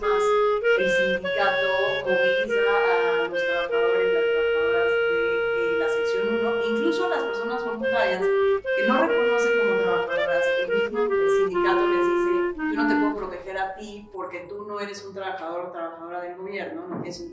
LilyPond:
\new Staff \with { instrumentName = "clarinet" } { \time 4/4 \tempo 4 = 146 gis'4. ais'8 c''4 cis''4~ | cis''4 c''4 ais'2 | c''4 ais'2.~ | ais'1~ |
ais'2. c''4 | g'4 c''4 ais'2~ | ais'8 c''16 d''16 c''4 ais'8 gis'8 g'4 | f'2~ f'8 dis'8 d'4 | }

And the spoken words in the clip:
más, el sindicato moviliza a los trabajadores, las trabajadoras de la sección 1, incluso a las personas voluntarias que no reconocen como trabajadoras, el mismo sindicato les dice, yo no te puedo proteger a ti porque tú no eres un trabajador o trabajadora del gobierno, no tienes un